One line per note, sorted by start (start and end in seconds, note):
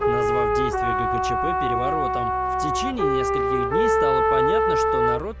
0.00 0.72 G#4
0.72 2.94 F#4
2.98 3.70 G4
3.70 5.18 A4